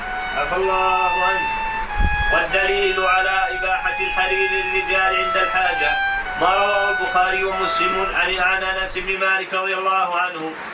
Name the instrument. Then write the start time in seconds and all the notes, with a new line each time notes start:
oboe
0.00 F#5
0.61 A5
1.88 G#5
2.48 F#5
3.76 G#5
5.02 E5
5.62 G5
6.24 F#5
7.50 E5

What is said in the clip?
عفى الله عنه والدليل على إباحة الحرير للرجال عند الحاجة. ما رواه البخاري ومسلم عن عن أنس بن مالك رضي الله عنه